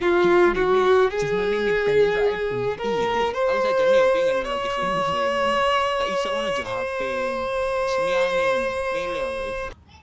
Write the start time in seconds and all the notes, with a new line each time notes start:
0.01 F4
0.55 F#4
1.10 G#4
2.78 A#4
3.33 C5
4.44 C#5
6.64 C5